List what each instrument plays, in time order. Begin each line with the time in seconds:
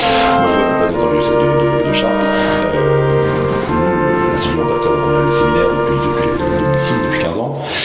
0.00 bassoon A3, clarinet C4, oboe C5, flute F5
0.45 flute D#5
0.91 bassoon A#3, clarinet F4, oboe A#4, flute D5
1.82 bassoon G3, clarinet D#4, flute D#5
2.72 bassoon D#3, clarinet G4, flute C5
3.64 bassoon F3, clarinet F4, oboe A4
4.54 bassoon A#3, oboe A#4, flute D5
6.37 bassoon F3, oboe A4, flute C5
6.84 clarinet D#4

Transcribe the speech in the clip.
Moi je vois par exemple dans le diocèse de, de- euh, l'Institut Jean Pasteur, donc on a le séminaire depuis, depuis le 2006, depuis 15 ans.